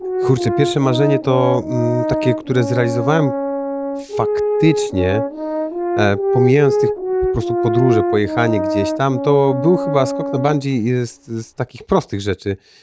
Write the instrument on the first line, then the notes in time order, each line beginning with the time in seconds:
horn
0.00 F#4
0.35 F4
0.80 D#4
1.21 C#4
1.60 D#4
2.44 C#4
4.09 G#4
4.89 C#4
5.29 D#4
5.70 F4
6.13 G4
6.54 G#4
6.97 F#4
7.37 F4
8.19 D#4
9.01 C#4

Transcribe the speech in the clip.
Kurczę, pierwsze marzenie to mm, takie, które zrealizowałem faktycznie, e, pomijając tych prostu podróże, pojechanie gdzieś tam, to był chyba skok na bungee z, takich prostych rzeczy,